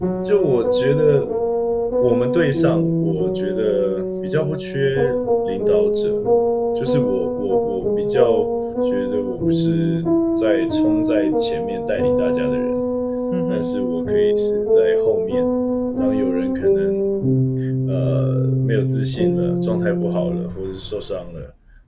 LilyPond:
\new Staff \with { instrumentName = "tuba" } { \time 4/4 \tempo 4 = 94 fis4 b4 ais4 b4 | e4 fis2~ fis8. b16~ | b16 ais8 gis4 ais4 b4 ais16~ | ais16 gis8 ais4 b4 e4 e'16~ |
e'8. dis'4 ais4 b4~ b16~ | b2 gis4 a4 | b4 c'4 g4 c4~ | c2 f2 | }